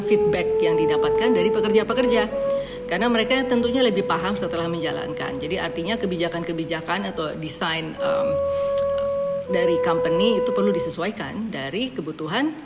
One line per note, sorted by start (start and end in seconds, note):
0.00 0.35 G#4
0.35 1.87 A4
1.89 2.27 B4
2.29 2.66 C#5
2.66 7.95 B4
7.95 9.46 C#5
9.46 10.97 B4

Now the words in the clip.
feedback yang didapatkan dari pekerja-pekerja karena mereka tentunya lebih paham setelah menjalankan. Jadi artinya kebijakan-kebijakan atau desain um, dari company itu perlu disesuaikan dari kebutuhan